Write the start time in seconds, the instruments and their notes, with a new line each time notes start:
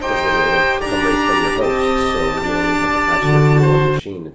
0.00 double bass D#4, viola G4, oboe C5, violin G5
0.80 double bass D4, oboe D5, violin A#5
1.59 double bass C4, oboe D#5, violin A5
2.42 double bass D4, oboe D5
3.18 double bass D3, viola F#4
3.61 oboe C5